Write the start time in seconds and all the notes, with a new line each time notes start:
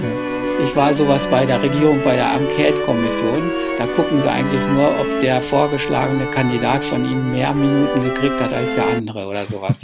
0.00 B2 D4 F#4 B4
0.48 B3
0.72 A3 C#4 C#5
0.95 G3 D4 B4 D5
1.20 F#3
1.42 G3 E5
1.67 E3
1.89 A3 C#4 A4
2.39 D3 F#4 D5
2.85 G#3 E4 B4
3.35 A#3 F#4 C#5
3.83 B3 D4 D5
4.09 A3
4.32 G3 B4 E5
4.78 A3 C#4 A4
5.28 D3 D4 F#5
7.51 G4
7.58 B3 D5
8.02 C4 E5
8.53 A3 A4 F5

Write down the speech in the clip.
Ja. Ich war sowas bei der Regierung, bei der Enquete-Kommission. Da gucken sie eigentlich nur, ob der vorgeschlagene Kandidat von ihnen mehr Minuten gekriegt hat als der andere oder sowas.